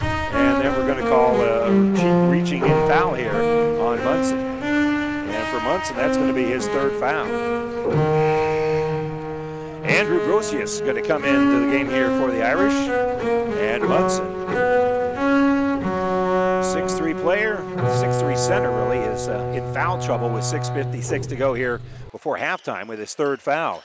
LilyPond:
\new Staff \with { instrumentName = "double bass" } { \time 4/4 \tempo 4 = 91 dis'8 cis'8 c'8 ais8 gis8 g8 f4 | dis4 ais4 c'4 d'4 | dis'4 c'4 gis4 ais4 | dis2. gis4~ |
gis4 cis'4 c'4 cis'8 b8 | ais8 gis8 fis4 b4 cis'4 | fis2. b,4~ | b,1 | }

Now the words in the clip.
And then we're going to call a cheap reaching in foul here on Munson. And for Munson, that's going to be his third foul. Andrew Brosius is going to come into the game here for the Irish. And Munson, 6'3 player, 6'3 center really, is uh, in foul trouble with 6.56 to go here before halftime with his third foul.